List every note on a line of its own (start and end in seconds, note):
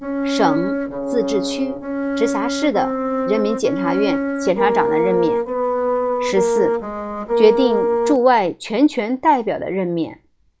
0.00 0.89 C#4
0.89 1.79 C#3
1.79 2.70 C#4
2.72 3.61 C4
3.61 4.52 C#4
4.55 5.45 A#3
5.45 6.33 B3
6.33 6.79 A#3
6.81 7.26 G#3
7.27 8.16 A#3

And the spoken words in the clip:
省、自治区、直辖市的人民检察院检察长的任免。十四。决定驻外全权代表的任免。